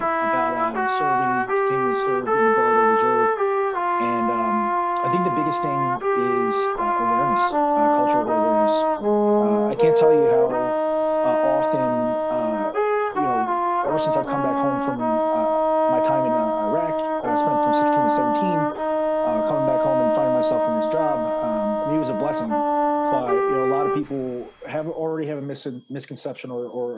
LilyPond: \new Staff \with { instrumentName = "trombone" } { \time 4/4 \tempo 4 = 80 e'4 fis'4 g'4 a'4~ | a'8 g'8 f'2. | g'4 f'4 d'4 dis'4 | gis4 ais4 dis'2~ |
dis'4 gis'8 fis'8 f'8 dis'8 cis'4 | dis'2. d'4~ | d'4 dis'2.~ | dis'2 d'4 g'4 | }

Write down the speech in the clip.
about uh, serving, continuing to serve in the Guard or Reserve. And um, I think the biggest thing is uh, awareness, uh, cultural awareness. Uh, I can't tell you how uh, often, uh, you know, ever since I've come back home from my time in Iraq, spent from 16 to 17, coming back home and finding myself in this job. Um, I mean, it was a blessing but you know a lot of people have already have a mis- misconception or, or,